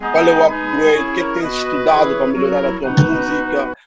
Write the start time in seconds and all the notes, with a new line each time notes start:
0.00 G#3 B3 D#4 G#4
0.46 D#4 G#4 B4
0.93 C#3 E4 C#5
1.19 A#4
1.39 B2 F#4 B4 D#5
1.89 E3 G#4 C#5
2.33 F#3 F#4 A#4
2.58 E4
2.82 B2 D#4 F#4 B4